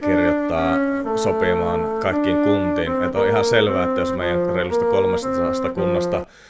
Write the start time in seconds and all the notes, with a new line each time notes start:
0.01 D4
0.53 C#4
1.03 A3
2.09 D4
2.85 C4
3.14 A#3
3.66 C4
4.19 F3
4.69 A#3
5.21 C4
5.76 F3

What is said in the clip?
kirjoittaa sopimaan kaikkiin kuntiin. Että on ihan selvää, että jos meidän reilusta 300 kunnasta,